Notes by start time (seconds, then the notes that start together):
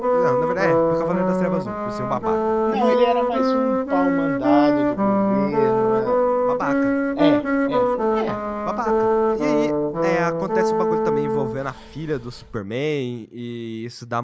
0.00 B3
0.57 E3
1.11 F#3
1.64 G#3
2.21 A3
2.78 B3
3.32 C4
3.86 C#4
4.41 D4
4.96 G3
5.51 A3
6.04 B3
6.61 C#4
7.17 D4
7.42 C#4
7.70 B3
7.97 A3
8.25 G#3
8.83 A3
9.37 D3
9.92 E3
10.46 A3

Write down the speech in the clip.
Não, na verdade é, por Cavaleiro das Trevas 1, por ser um babaca. Não, E- ele era mais um pau mandado do governo. Babaca. É, é, é. babaca. E aí, é, acontece o bagulho também envolvendo a filha do Superman, e isso dá